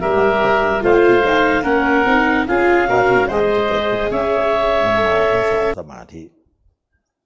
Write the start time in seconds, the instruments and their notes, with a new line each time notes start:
0.00 tuba G3, viola G4, oboe A#4, clarinet E5
0.81 tuba A3, viola F4, oboe C5, clarinet F5
1.24 viola D#4
1.63 tuba A#3, viola C#4, oboe A#4, clarinet F#5
2.05 tuba C4, viola D#4
2.47 tuba C#4, viola F4, oboe G#4, clarinet F5
2.87 viola F#4, oboe A#4
3.27 tuba G#3, viola G#4, oboe C5, clarinet D#5
4.10 tuba C#4, oboe C#5, clarinet E5
4.95 viola A4